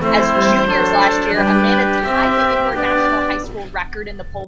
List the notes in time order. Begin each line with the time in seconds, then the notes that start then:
0.00 A3 C4 E4 C5
0.34 G3
0.66 F#3 D4 A4
1.35 G3 G4 B4
2.03 C4 E5
2.74 B3 D4 D5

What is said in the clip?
As juniors last year, Amanda tied the indoor national high school record in the pole